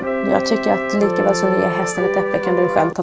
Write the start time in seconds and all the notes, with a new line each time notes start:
0.00 C4 G4 C5 E5
0.98 F3 A4 D5
1.96 G3 G4 B4
2.43 F4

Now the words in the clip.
jag tycker att lika väl som du ger hästen ett äpple kan du själv ta